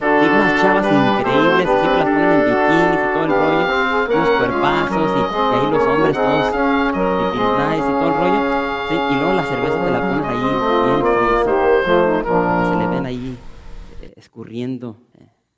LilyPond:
<<
  \new Staff \with { instrumentName = "oboe" } { \time 4/4 \tempo 4 = 147 a'2 b'4 c''4 | b'4 a'2. | f''2 fis''4 f''4 | dis''2 cis''4 fis''4 |
f''4 dis''2 f''4~ | f''1~ | f''4 dis''2 d''4 | c''2 ais'2 | }
  \new Staff \with { instrumentName = "saxophone" } { \time 4/4 fis'2 g'4. fis'8 | g'2 fis'2 | g'4. gis'8 ais'4 f'4 | ais'4 gis'4. fis'8 gis'4~ |
gis'4 ais'4 gis'2~ | gis'1~ | gis'4.~ gis'16 fis'16 f'2 | g'4 f'8 dis'8 d'2 | }
  \new Staff \with { instrumentName = "trombone" } { \time 4/4 d'2. c'4 | d'1~ | d'4 c'4 cis'2~ | cis'4 c'4 cis'4 dis'4 |
cis'2 c'4 cis'4~ | cis'1~ | cis'4. c'2 ais8~ | ais4 a4 f2 | }
  \new Staff \with { instrumentName = "bassoon" } { \time 4/4 d2 g4 a4 | b8 c'8 d'2. | b4 c'4 ais4 gis4 | fis4 gis4 ais4 c'4 |
cis'4 fis4 gis4 cis4~ | cis2.~ cis8 dis8 | f8 fis8 gis4 a4 ais4 | dis4 f4 ais,2 | }
>>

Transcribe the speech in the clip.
¿sí? Unas chavas increíbles y siempre las ponen en bikinis y todo el rollo, unos cuerpazos y, ahí los hombres todos pipiris nice y todo el rollo. ¿sí? Y luego la cerveza te la ponen ahí bien friecita. Hasta se le ven ahí eh, escurriendo, eh,